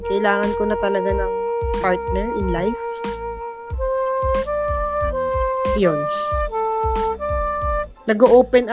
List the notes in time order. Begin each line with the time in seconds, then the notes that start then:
0.00 A#4
3.77 C5
4.44 D5
5.11 C5
5.81 D5
6.48 A4
7.18 D5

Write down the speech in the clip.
kailangan ko na talaga ng partner in life. Yun. Nag-open